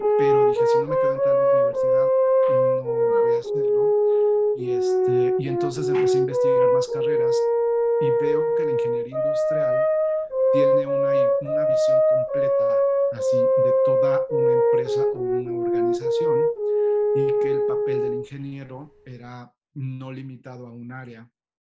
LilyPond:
\new Staff \with { instrumentName = "horn" } { \time 4/4 \tempo 4 = 105 gis'4 ais'8 c''8 cis''4 c''4~ | c''4 ais'4 gis'2 | fis'4. f'8 fis'4 b'4 | ais'1 |
dis''2 c''4 cis''4 | dis''4. cis''4. c''4~ | c''4 ais'4 gis'8 fis'8 f'4 | ais'4 gis'2. | }